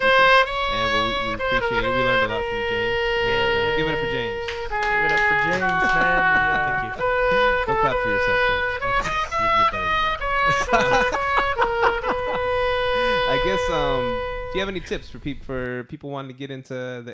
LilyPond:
\new Staff \with { instrumentName = "oboe" } { \time 4/4 \tempo 4 = 131 c''4 cis''2 c''8 ais'8 | c''4 ais'2.~ | ais'2~ ais'16 gis'4.~ gis'16~ | gis'16 fis'2. b'8.~ |
b'8. a'8 b'2 cis''8 dis''16~ | dis''16 e''4 dis''4 cis''4 b'8.~ | b'16 cis''4 ais'4 b'4.~ b'16~ | b'1 | }